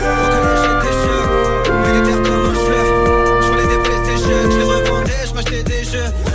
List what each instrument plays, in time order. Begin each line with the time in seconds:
0.00 double bass B3, viola D4, flute D5, oboe G5
0.41 oboe F5
0.82 double bass C4, viola G4, flute C5, oboe D#5
1.25 double bass A#3
1.66 double bass A3, viola F4, oboe F5
2.12 oboe D#5
2.53 double bass A#3, flute A#4, oboe D5
4.20 double bass A3, oboe C5, flute C5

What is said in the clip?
Au collège j'étais jeune. Mais des terres comme un schleur. Je volais des Playstation, je les revendais, je m'achetais des jeux.